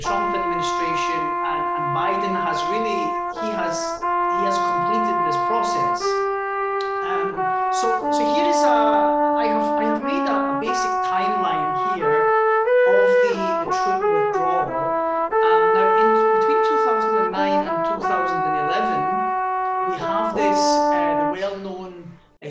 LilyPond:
\new Staff \with { instrumentName = "trombone" } { \time 4/4 \tempo 4 = 90 f'1~ | f'4 e'4 f'2~ | f'4 g'2 fis'4 | d'2. cis'4 |
fis'2 a'4 b'4 | e'8 fis'8 gis'8 fis'8 e'4 a'4~ | a'2 d'8 e'8 fis'4~ | fis'2 e'8 d'4. | }